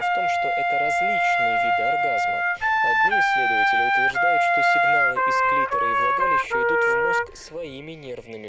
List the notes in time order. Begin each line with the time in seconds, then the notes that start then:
0.00 F5
2.60 A5
3.10 G5
4.14 F5
5.16 C5
5.69 C#5
6.19 C5
6.50 A#4